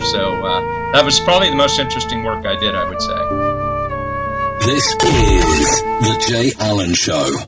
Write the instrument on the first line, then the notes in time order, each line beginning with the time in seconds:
flute
0.00 A#4
0.97 A4
2.43 C#5
2.92 D5
3.89 C#5
4.86 A4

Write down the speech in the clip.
So uh, that was probably the most interesting work I did, I would say. This is The Jay Allen Show.